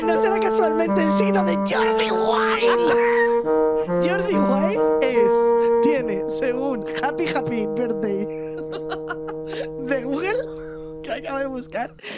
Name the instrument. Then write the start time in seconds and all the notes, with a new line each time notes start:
bassoon
0.00 A3
0.85 G3
1.71 A3
2.59 A#3
3.42 D#3
3.86 F3
4.31 G3
4.73 D#3
5.12 A#3
5.96 D#3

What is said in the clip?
¿Y no será casualmente el signo de Jordi Wild? Jordi Wild es, tiene, según Happy Happy Birthday de Google, que acabo de buscar,